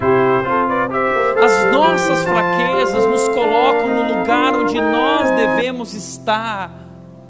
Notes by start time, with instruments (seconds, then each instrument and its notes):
0.00 tuba C3, trombone E4, horn G4, trumpet C5
0.44 tuba C4, trombone F4, horn A4
0.68 horn B4, trumpet D5
0.90 trombone G4, horn C5, trumpet E5
1.15 tuba A#3
1.34 tuba A3, trombone A4, trumpet F5
1.61 tuba G3
1.81 tuba F3, trombone G4, trumpet G5
2.02 tuba E3
2.25 tuba F3, trombone F4, trumpet A5
2.71 tuba G3, trumpet F5
2.92 tuba A3, trombone C4
3.39 tuba A#3, trombone D4, horn A#4
3.83 tuba C4, trombone D#4
4.06 horn A4
4.28 tuba D4, trombone F4, horn A#4
4.73 tuba D#4, trombone D#4, trumpet G5
5.19 tuba C4, horn C5, trumpet G#5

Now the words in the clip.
As nossas fraquezas nos colocam no lugar onde nós devemos estar,